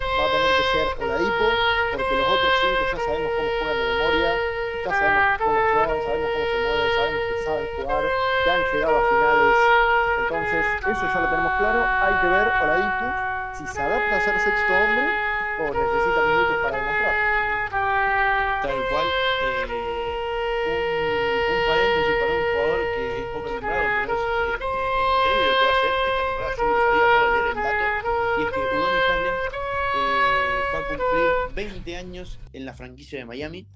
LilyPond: \new Staff \with { instrumentName = "oboe" } { \time 4/4 \tempo 4 = 61 c''4 ais'4 c''4 ais'4~ | ais'4 g'8 a'8 ais'2 | c''4 ais'4. gis'8 fis'4~ | fis'2 gis'2 |
ais'4 gis'4 g'4 c''4 | ais'1 | gis'8 ais'8 c''2 ais'4 | gis'8 ais'8 c''4 cis''4. b'8 | }